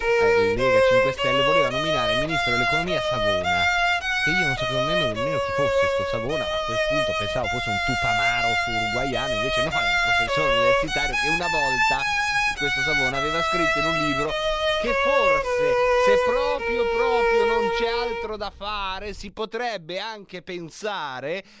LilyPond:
\new Staff \with { instrumentName = "violin" } { \time 4/4 \tempo 4 = 105 ais'4 c''4 cis''4 dis''4 | f''4 dis''4 f''4 fis''4 | dis''4 cis''2 dis''4~ | dis''4 f''2. |
dis''4 f''4 cis''4 fis''8 gis''8 | a''4 gis''4 fis''4 e''4~ | e''4 dis''4 cis''4 b'4~ | b'4 ais'2. | }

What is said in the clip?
eh, Lega 5 Stelle, voleva nominare ministro dell'economia Savona. Che io non sapevo nemmeno, chi fosse sto Savona, a quel punto pensavo fosse un tupamaro su uruguaiano, invece no, è un professore universitario che una volta questo Savona aveva scritto in un libro che forse, se proprio proprio non c'è altro da fare, si potrebbe anche pensare,